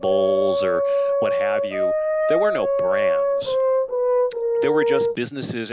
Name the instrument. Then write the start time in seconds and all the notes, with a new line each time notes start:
horn
0.00 C#5
1.71 D#5
2.57 C#5
3.44 C5
3.88 B4
4.32 A#4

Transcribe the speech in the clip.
bowls or what have you. There were no brands. There were just businesses